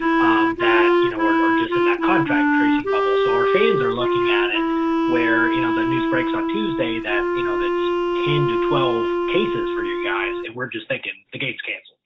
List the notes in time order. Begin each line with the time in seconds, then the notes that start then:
0.00 E4
0.56 F4
1.15 E4
1.67 F4
1.98 E4
2.25 D4
2.83 G4
3.97 F4
4.51 E4
7.07 F4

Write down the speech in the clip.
um, that you know are, are just in that contact tracing bubble. So our fans are looking at it where you know the news breaks on Tuesday that you know that's 10 to 12 cases for you guys, and we're just thinking the game's canceled.